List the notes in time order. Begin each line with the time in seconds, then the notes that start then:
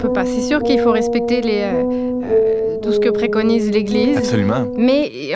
0.00 B3
0.60 A#3
1.69 B3
2.27 A3
2.81 G#3
3.90 B3